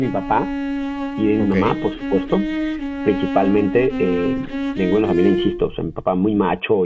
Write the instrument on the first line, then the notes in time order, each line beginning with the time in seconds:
viola
0.00 C#4
1.66 D#4
1.99 C#4
2.28 D#4
2.79 C#4
3.89 C4
4.50 C#4
4.76 D#4
5.04 F4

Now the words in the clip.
mi papá y de mi mamá, por supuesto. Principalmente, eh, vengo de una familia, insisto, o sea, mi papá muy macho